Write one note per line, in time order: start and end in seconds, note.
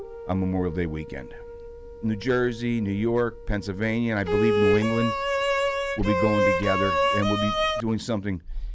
0.00 4.26 A#4
4.26 4.81 G#4
4.81 5.98 C#5
6.03 6.62 C5
6.63 7.22 C#5
7.22 7.80 D#5